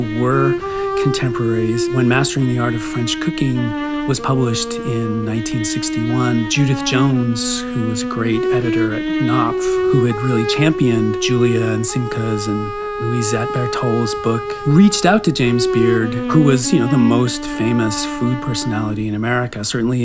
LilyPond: \new Staff \with { instrumentName = "viola" } { \time 4/4 \tempo 4 = 101 dis'8 f'8 g'4 f'2 | dis'2 d'4 ais4~ | ais4 dis'2 cis'4 | b2 fis'8 e'8 dis'4 |
fis'4 gis'4 fis'2 | gis'1~ | gis'2 fis'4 b4 | cis'4 d'2. | }